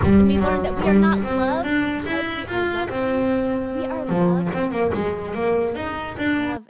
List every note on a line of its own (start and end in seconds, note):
0.02 0.39 G3
0.39 0.80 F#3
0.83 1.23 G3
1.23 1.63 C4
1.63 2.04 D4
2.06 2.47 E4
2.47 2.88 F4
2.89 4.09 C4
4.09 4.50 F3
4.53 4.71 C4
4.71 4.91 A#3
4.94 5.34 G#3
5.34 5.75 A#3
5.75 6.16 D#4
6.18 6.57 D4